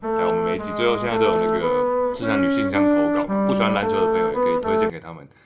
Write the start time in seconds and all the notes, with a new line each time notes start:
0.02 A3
0.58 G#3
1.09 A3
1.60 B3
2.21 C#4
2.72 D4
3.27 G3
3.80 A3
4.33 B3
4.62 A3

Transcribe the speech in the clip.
还有我们每一集最后现在都有那个智男女性向投稿嘛，不喜欢篮球的朋友也可以推荐给他们。